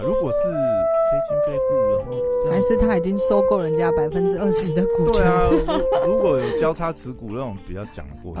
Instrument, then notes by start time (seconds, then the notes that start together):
horn
0.00 C5
0.26 D5
0.51 E5
1.28 D5
1.52 C5
2.06 B4
3.10 C5
3.59 A#4
4.11 G4
4.40 A4
4.64 A#4
5.68 C5
6.49 A#4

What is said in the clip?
如果是非亲非故，然后还是他已经收购人家百分之二十的股权？对啊，如， 如果有交叉持股那种比较讲得过去。